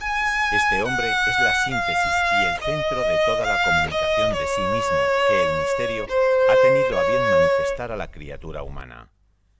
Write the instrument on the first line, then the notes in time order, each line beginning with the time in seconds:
violin
0.00 G#5
0.85 F#5
1.70 F5
2.61 D#5
3.43 F5
3.91 D#5
4.33 C#5
6.08 C5
6.92 C#5